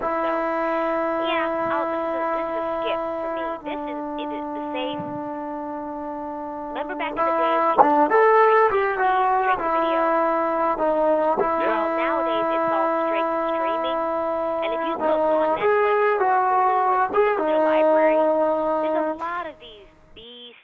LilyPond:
\new Staff \with { instrumentName = "trombone" } { \time 4/4 \tempo 4 = 100 e'1~ | e'2 d'2~ | d'1 | e'4 d'8 a'4 g'8 fis'4 |
e'2 dis'4 e'4~ | e'1~ | e'4 dis'4 gis'4 fis'4~ | fis'8 gis'8 dis'2. | }